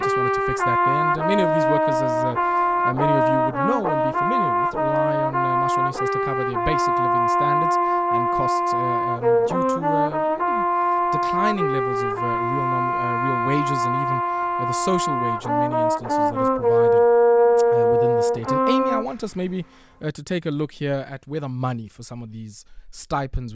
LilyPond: \new Staff \with { instrumentName = "trombone" } { \time 4/4 \tempo 4 = 101 g'4 f'4 dis'2 | f'4 dis'4 cis'8 dis'8 f'4 | dis'4 f'4 g'4 f'4~ | f'2.~ f'8 ais8 |
c'8 d'8 dis'8 f'2 g'8~ | g'8 f'2.~ f'8~ | f'2 d'8 dis'8 d'8 c'8 | ais2. c'4 | }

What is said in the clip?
Just wanted to fix that there. And uh, many of these workers, as uh, uh, many of you would know and be familiar with, rely on uh, Mashonisas to cover their basic living standards and costs uh, um, due to uh, really declining levels of uh, real nom- real wages and even the social wage in many instances that is provided. Uh, within the state. And Amy, I want us maybe uh, to take a look here at where the money for some of these stipends